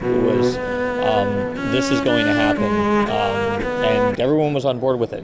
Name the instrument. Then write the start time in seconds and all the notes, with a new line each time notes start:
cello
0.01 B2
0.52 B3
1.56 C#4
2.06 D4
2.56 G#3
3.07 A#3
3.63 B3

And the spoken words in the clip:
It was um, this is going to happen, um, and everyone was on board with it.